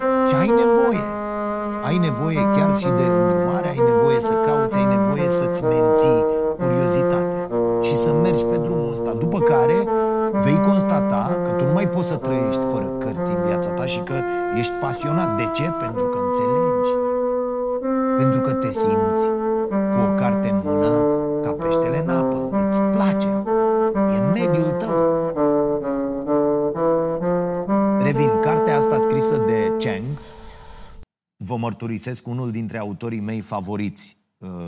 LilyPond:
\new Staff \with { instrumentName = "bassoon" } { \time 4/4 \tempo 4 = 64 c'8 ais8 gis4. g8 f4 | ais8 a8 g8 f8 dis4 f4 | ais,2 ais8 a8 g4 | f4 c4 f4 f'4 |
e'4 b2 c'4 | a4 g4 d4 e8 c8 | g4 a8 g8 f8 e8 d8 cis8 | d8 e8 f8 g8 a2 | }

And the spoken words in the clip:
și ai nevoie ai nevoie chiar și de îndrumare, ai nevoie să cauți, ai nevoie să-ți menții curiozitatea și să mergi pe drumul ăsta. După care vei constata că tu nu mai poți să trăiești fără cărți în viața ta și că ești pasionat. De ce? Pentru că înțelegi. Pentru că te simți cu o carte în mână ca peștele în apă. Îți place acolo. E mediul tău. Revin, cartea asta scrisă de Cheng vă mărturisesc unul dintre autorii mei favoriți uh,